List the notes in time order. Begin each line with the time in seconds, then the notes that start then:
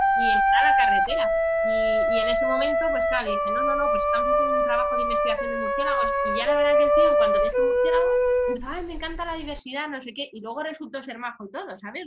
0.00 G5
1.08 E5
3.24 D5
5.36 C#5
6.44 D5
7.52 B4